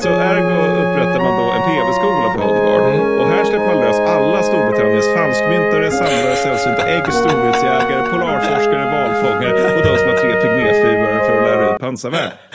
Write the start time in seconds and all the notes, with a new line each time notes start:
0.00 F3 G#4 C#5 G#5
1.18 F#3 F#4 A#5
1.75 F4
2.36 G#3 D#4 C5 G#5
2.94 C#4 A#4
3.56 D#4 C5
4.71 G#4 D#5
5.90 C#4 C#5 F5
7.06 A#3 F#4 F#5
8.26 G#3 G#4 F5
9.42 F#3 A#4 D#5
10.61 G#3 G#4
11.16 C5
11.50 F#4